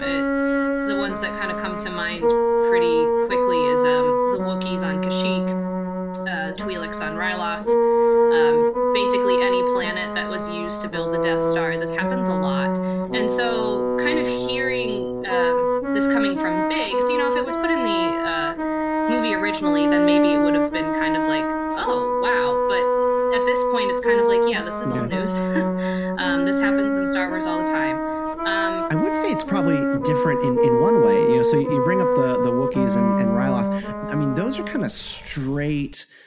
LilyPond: \new Staff \with { instrumentName = "bassoon" } { \time 4/4 \tempo 4 = 55 cis'4 gis4 ais4 b4 | fis2 gis4 ais4 | b4 gis4 e4 fis4 | b,2 b8 cis'8 dis'8 b8 |
e'4 dis'4 d'4 dis'4 | b2 ais8 gis8 fis4 | cis'4 dis'4 e'8 dis'8 cis'8 b8 | ais4 b4 g4 gis4 | }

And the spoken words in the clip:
It, the ones that kind of come to mind pretty quickly is um, the Wookiees on Kashyyyk, uh, Twi'leks on Ryloth. Um, basically, any planet that was used to build the Death Star. This happens a lot, and so kind of hearing um, this coming from Biggs, you know, if it was put in the uh, movie originally, then maybe it would have been kind of like, oh wow, but at this point, it's kind of like, yeah, this is old news. um, this happens in Star Wars all the time. Um, I would say it's probably different in, in one way. You know, so you bring up the the Wookiees and, and Ryloth. I mean, those are kind of straight